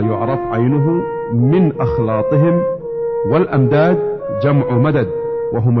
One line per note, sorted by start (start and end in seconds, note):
0.00 0.68 F4
0.68 1.38 A#4
1.38 1.73 G#4
1.74 2.09 A#4
2.09 2.79 C5
2.80 3.48 A#4
3.48 4.18 G#4
4.18 4.53 C#5
4.53 4.88 B4
4.89 5.59 A#4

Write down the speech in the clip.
يعرف عينه من أخلاطهم والأمداد جمع مدد وهم